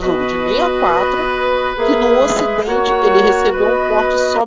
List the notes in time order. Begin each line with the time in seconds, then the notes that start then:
0.00 B2 F#4 B4 D#5
0.87 B3
1.76 A#3 G#4 E5
2.20 G#3
2.63 A#3 F#4 C#5 F#5
3.51 B3 B4 D#5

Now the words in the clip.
um jogo de 64 que no Ocidente ele recebeu um porte só